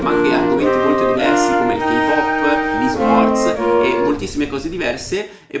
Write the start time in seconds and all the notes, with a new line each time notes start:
0.00 A#3 D4 F4 A#4
0.59 C4 G4 C5 D#5
1.17 D4 F4 A#4 F5
1.77 D#4 G5
2.96 A3 C4 C5 F5
3.27 D#5
3.55 A#3 F4 A#4 C#5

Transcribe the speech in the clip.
ma anche argomenti molto diversi come il K-pop, gli sports e moltissime cose diverse e